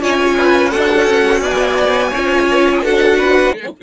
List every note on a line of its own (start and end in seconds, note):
0.00 0.74 C#4
0.00 0.71 F4
0.00 0.36 C#5
0.00 0.70 G#5
0.36 0.70 B4
0.70 1.06 D4
0.70 2.13 F#4
0.70 1.40 A4
0.70 1.41 F#5
1.06 1.41 C#4
1.41 2.11 B3
1.41 2.09 D5
1.41 2.84 G#5
2.09 2.83 C#4
2.09 2.79 C#5
2.15 2.84 F4
2.83 3.53 D4
2.83 3.53 F#4
2.83 3.18 A4
2.83 3.53 F#5
3.18 3.53 B4